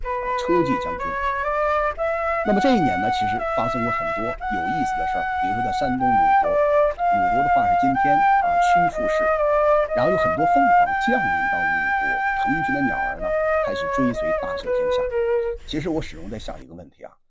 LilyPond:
\new Staff \with { instrumentName = "flute" } { \time 4/4 \tempo 4 = 123 b'2 cis''4 d''4 | e''4 fis''2 e''4~ | e''4 fis''2.~ | fis''16 g''4 d''4 f''4.~ f''16~ |
f''16 g''4 f''4 dis''4 d''8.~ | d''16 dis''4 f''4 g''4.~ g''16~ | g''2. dis''4 | cis''4 dis''8 cis''8 b'4 ais'4 | }